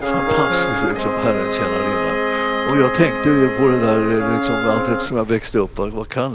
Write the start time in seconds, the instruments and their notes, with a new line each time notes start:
0.00 bassoon C#3, trombone C#4, trumpet G#4, oboe F5
0.25 bassoon D#3
0.48 bassoon F3
0.73 bassoon C#3
0.94 bassoon G#3, trombone C4, oboe D#5
4.17 bassoon C#3, trombone C#4, oboe F5
4.63 trombone C4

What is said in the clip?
fantastisk, liksom, Herrens tjänarinna. Och jag tänkte på det där eh, liksom, allt eftersom jag växte upp. Vad, vad kan